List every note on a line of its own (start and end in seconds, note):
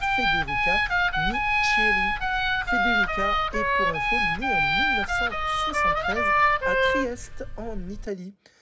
0.00 0.44 G5
0.47 0.89 G#5
0.89 1.11 F5
1.12 1.33 F#5
1.33 2.20 G#5
2.20 2.64 F#5
2.66 3.07 F5
3.07 3.50 D#5
3.52 3.93 C#5
3.93 4.37 G#5
4.41 5.07 G5
5.07 5.29 F5
5.30 5.73 D#5
5.73 5.94 D5
5.94 6.03 D#5
6.03 6.14 F5
6.15 6.59 D5
6.61 7.05 C5